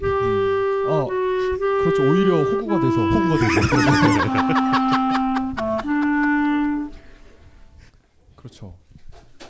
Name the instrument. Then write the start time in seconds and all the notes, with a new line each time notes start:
clarinet
0.00 G4
1.05 F#4
1.58 G4
2.65 E4
3.69 D4
4.23 C4
5.55 A3
5.83 D4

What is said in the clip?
음. 아, 그렇죠. 오히려 호구가 돼서. 호구가 되죠. 그렇죠.